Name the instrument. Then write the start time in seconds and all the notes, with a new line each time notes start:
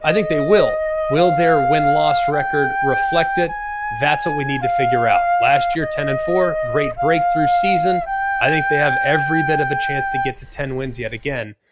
flute
0.00 D#5
1.16 F5
2.31 G5
3.47 G#5
4.60 F5
5.78 D#5
6.95 F5
8.06 G5